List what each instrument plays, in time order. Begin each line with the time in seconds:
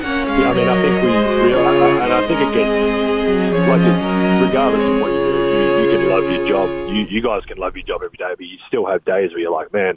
0.00 cello A#3, viola C#4, violin C#5 F#5
0.26 cello G#3, violin F5
0.53 cello F#3, viola A#4, violin D#5
1.02 cello G#3, viola G#4, violin C5
1.25 viola F#4
1.50 cello C#3, viola F4, violin G#4 C#5
2.01 cello G#3, viola D#4, violin C5 D#5
2.28 viola C#4, violin A#4
2.52 viola C4, violin G#4
3.26 cello F#3
3.51 cello F3, viola C#4, violin C#5
3.79 violin D#5
3.99 cello F#3, violin A#4
4.51 cello G#3, viola C4, violin G#4
4.79 violin C#5
5.02 cello C#3, viola F4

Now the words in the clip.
yeah, I mean, I think we real, and I think it gets like it. Regardless of what you do, if you you can love your job, you you guys can love your job every day, but you still have days where you're like, man,